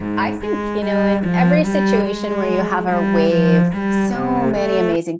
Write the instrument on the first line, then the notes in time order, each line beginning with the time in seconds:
cello
0.00 G#2
0.41 G#3
0.82 G3
1.24 F3
1.64 G3
2.05 G#3
2.90 G3
3.30 F3
3.73 G3
4.13 C3
4.54 A3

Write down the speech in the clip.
I think, you know, in every situation where you have a wave, so many amazing